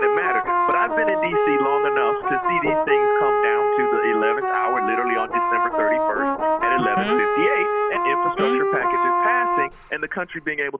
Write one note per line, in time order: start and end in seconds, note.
0.00 0.22 G#4
0.23 0.45 F#4
0.46 0.88 F4
0.88 1.31 D#4
1.31 2.20 G#4
2.23 2.43 F#4
2.43 2.66 F4
2.67 2.87 D#4
2.87 4.40 G#4
4.40 5.29 F#4
5.32 5.71 F4
5.71 6.15 D#4
6.16 6.39 C#4
6.40 6.60 D#4
6.60 6.82 F4
6.82 7.04 F#4
7.07 7.93 G#4
7.93 8.36 F4
8.36 8.80 G4
8.82 9.70 F4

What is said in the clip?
that mattered. But I've been in D.C. long enough to see these things come down to the 11th hour, literally on December 31st at 11:58, mm-hmm. and infrastructure mm-hmm. packages passing, and the country being able